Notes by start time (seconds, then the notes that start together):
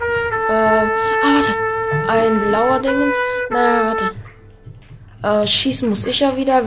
0.00 A#4
0.30 A4
2.86 B4
3.50 A4